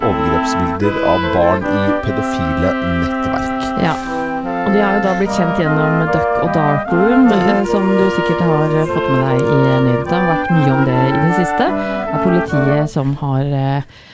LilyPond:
<<
  \new Staff \with { instrumentName = "flute" } { \time 4/4 \tempo 4 = 149 a'2 b'4 c''4 | d''4 e''2.~ | e''2 g''4 f''4~ | f''4 dis''2 d''4 |
dis''4 f''2 d''4~ | d''2 c''4 d''4~ | d''4 g''2 a''8 g''8 | fis''4 e''2 d''4 | }
  \new Staff \with { instrumentName = "oboe" } { \time 4/4 e'2 b'4. a'8 | g'1~ | g'2. a'4~ | a'4 ais'4 f'2 |
g'4 f'4 a'4 ais'4~ | ais'2 c''4 ais'4~ | ais'4 d''4 c''8 ais'8 a'4~ | a'4 b'4 a'8 g'8 fis'4 | }
  \new Staff \with { instrumentName = "clarinet" } { \time 4/4 c'2 e'2 | d'4 c'2.~ | c'1~ | c'4 ais4 c'4 ais4~ |
ais4 c'4 f'2~ | f'1~ | f'4. d'8 dis'8 e'4. | d'4. cis'16 b16 cis'4 a4 | }
  \new Staff \with { instrumentName = "bassoon" } { \time 4/4 a,4 a4 gis4 a4 | b4 c'2.~ | c'2 e4 f4~ | f4 g4 a4 ais4 |
g4 a4 f4 ais4~ | ais2 a4 ais4~ | ais4 b4 c'4 cis'4 | d'4 g4 a4 d4 | }
>>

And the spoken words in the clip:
overgrepsbilder av barn i pedofile nettverk. Ja. Og de har jo da blitt kjent gjennom Duck og Dark Room, eh, som du sikkert har eh, fått med deg i nyhetene. Det har vært mye om det i det siste. Det er politiet som har eh,